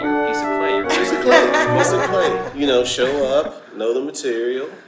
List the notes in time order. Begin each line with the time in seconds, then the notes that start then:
0.00 D4 A4 F#5
0.43 G4 E5
0.82 A#3 C#4 F#4 F#5
1.06 E5
1.25 B3 D5
1.43 C#4
1.65 B2 D4
1.88 E4 G#4
2.07 F#3 F#4 A#4 C#5